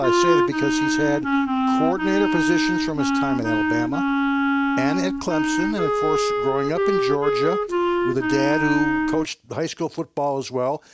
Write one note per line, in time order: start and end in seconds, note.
0.01 0.49 F4
0.49 1.22 D#4
1.22 1.45 C#4
1.45 1.94 C4
1.95 2.93 D#4
2.94 3.41 C#4
3.41 3.89 D#4
3.89 5.23 C#4
5.26 5.74 D#4
5.74 6.72 G#4
6.73 7.18 G4
7.18 7.67 G#4
7.68 8.16 F4
8.17 9.25 D#4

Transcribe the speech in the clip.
I say that because he's had coordinator positions from his time at Alabama and at Clemson, and of course growing up in Georgia with a dad who coached high school football as well.